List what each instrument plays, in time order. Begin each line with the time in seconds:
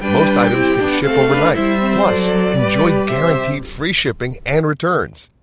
0.00 cello G3, viola D4, violin B4 G5
0.50 cello C4, viola E4, violin G4
0.78 cello B3, viola D4
1.01 cello A3, viola C4, violin A4 F5
1.28 viola D4, violin B4
1.53 cello G3, viola E4, violin C5 E5
1.79 viola C4
2.06 cello F#3, viola A4, violin D5
2.57 cello G3, viola G4, violin B4
3.07 cello C3, violin C5 E5